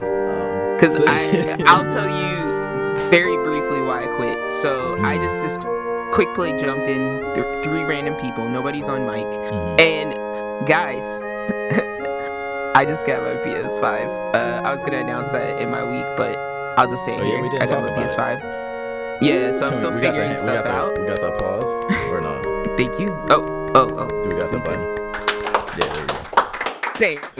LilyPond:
<<
  \new Staff \with { instrumentName = "trumpet" } { \time 4/4 \tempo 4 = 75 g'2 a'4 ais'4 | c''4 d''4 c''4 cis''4 | dis''4 f''4 g''4 gis''4~ | gis''2 dis''4 f''4 |
fis''4 gis''2 f''4~ | f''4 ais''4 gis''4 fis''4~ | fis''4 f''4 dis''4 cis''4~ | cis''2 c''2 | }
  \new Staff \with { instrumentName = "horn" } { \time 4/4 d'4 g'4 fis'4 g'4 | f'4. g'8 a'4 ais'4 | gis'2 ais'4 c''4~ | c''2. cis''4~ |
cis''4 c''4 cis''2~ | cis''2 c''4 cis''4 | dis''4. cis''8. c''8. ais'4~ | ais'4 g'4 gis'2 | }
  \new Staff \with { instrumentName = "trombone" } { \time 4/4 ais2 d'2 | c'4 d'8 dis'8 f'2 | dis'4 cis'2 dis'4~ | dis'2 gis'2 |
ais'4 dis'4 f'8 fis'8 gis'4~ | gis'4 fis'8 f'8 dis'4 ais'4 | gis'2~ gis'8 fis'8 f'4 | dis'1 | }
  \new Staff \with { instrumentName = "tuba" } { \time 4/4 g4 dis4 d4 g4 | a4 ais4 f4 ais4 | c'4 cis'4 ais4 gis4~ | gis2. cis'4 |
ais4 gis8 fis8 f8 dis8 cis4~ | cis4 fis4 gis4 ais4 | c'4 cis'4 gis4 ais8 gis8 | g4 dis4 gis2 | }
>>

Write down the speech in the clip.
Um, Because so- I, I'll yeah. tell you very briefly why I quit. So I Mhm. just just quick play jumped in th- three random people. Nobody's on mic, Mhm. and guys. I just got my PS5. Uh, I was gonna announce that in my week, but I'll just say it Oh, yeah, here. we didn't I got my about it. PS5. Yeah, so I'm Can we- still we got the figuring we stuff got the- out. We got the applause or no? Thank you. Oh, oh, oh. Do we got Sleep the in. button? Yeah, there you go. Thank,